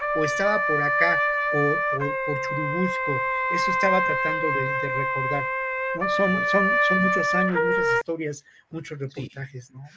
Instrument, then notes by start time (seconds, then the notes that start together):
trumpet
0.00 D5
2.00 C5
6.00 D5
7.55 A#4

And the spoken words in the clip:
o estaba por acá, por, por, por Churubusco, eso estaba tratando de recordar. ¿no? Son, son, son muchos años, muchas historias, muchos reportajes, ¿no?